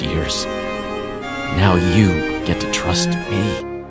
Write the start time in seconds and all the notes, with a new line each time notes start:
0.00 G#3 G#4 C5 D#5
1.21 C#4 C#5 F5
1.62 D4 F4 B4 G#5
1.82 A#4
2.01 D#4 G5
2.39 G#3 C5 G#5
2.83 F3 F4
3.22 A#3 C#5
3.43 C5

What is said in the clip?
years. Now you get to trust me.